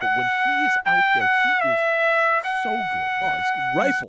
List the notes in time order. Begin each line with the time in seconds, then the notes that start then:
0.00 F#5
0.85 G5
1.21 F#5
1.60 E5
2.44 F#5